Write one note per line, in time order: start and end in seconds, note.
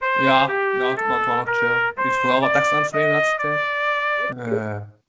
0.01 0.48 C5
0.48 0.96 G4
0.97 1.45 A4
1.46 1.95 A#4
1.97 2.41 C5
2.41 2.89 D5
2.92 3.38 D#5
3.38 4.33 D5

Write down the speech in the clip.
Ja, ja, het, maar het was nog chill. Je is vooral wat tekst aan het schrijven de laatste tijd. Eh,